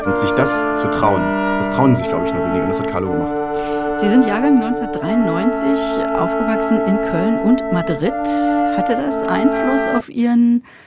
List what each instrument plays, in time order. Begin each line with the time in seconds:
0.00 bassoon A#3, clarinet D4, oboe F4, flute D5
0.50 bassoon A3
1.01 bassoon G3, oboe A#4, flute E5
1.99 bassoon A3, clarinet C#4, oboe A4
3.01 bassoon D3, clarinet D4, flute F#5
4.99 bassoon A3, clarinet C#4, flute E5
8.01 clarinet D4, bassoon D4, flute F5
9.03 bassoon A3, clarinet C#4, flute E5
9.51 oboe G4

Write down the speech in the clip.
Und sich das zu trauen, das trauen sich, glaube ich, nur wenige. Und das hat Carlo gemacht. Sie sind Jahrgang 1993, aufgewachsen in Köln und Madrid. Hatte das Einfluss auf Ihren